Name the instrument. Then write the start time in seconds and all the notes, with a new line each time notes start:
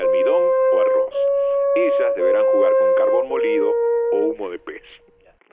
horn
0.00 C5
1.12 C#5
2.19 C5
3.29 A#4